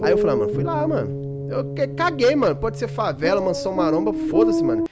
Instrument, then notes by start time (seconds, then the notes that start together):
tuba
0.00 G#3
0.52 C#3
3.22 C#4
3.75 D#4
4.33 E4